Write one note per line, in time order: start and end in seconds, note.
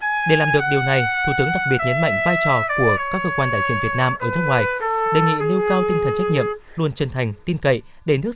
0.00 0.59 G#5
0.59 1.78 F#5
1.78 2.68 E5
2.68 2.97 D5
2.97 4.17 C#5
4.20 4.80 B4
4.80 5.39 A4
5.39 6.59 G#4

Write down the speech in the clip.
Để làm được điều này, Thủ tướng đặc biệt nhấn mạnh vai trò của các cơ quan đại diện Việt Nam ở nước ngoài, đề nghị nêu cao tinh thần trách nhiệm, luôn chân thành, tin cậy để nước